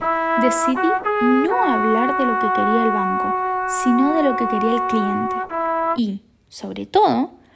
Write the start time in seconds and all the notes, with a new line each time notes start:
0.00 E4
0.75 F#4
1.04 G#4
1.49 F#4
5.49 E4